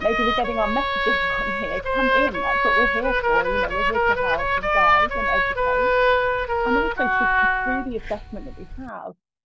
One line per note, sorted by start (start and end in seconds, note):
0.00 0.43 D#5
0.43 1.82 C#5
1.84 2.31 C5
2.33 3.02 C#5
3.02 3.22 B4
3.22 3.43 A#4
3.43 3.66 B4
3.69 3.93 C#5
3.93 4.15 A#4
4.15 4.37 B4
4.37 4.60 C#5
4.62 5.08 D5
5.09 5.55 C#5
5.55 6.47 B4
6.47 6.94 A#4
6.96 7.89 F#4